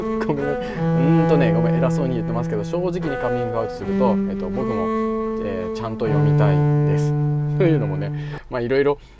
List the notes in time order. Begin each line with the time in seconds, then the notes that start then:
0.00 A3
0.39 B3
0.75 E3
3.06 B3
3.82 G3
4.57 A3
6.06 D3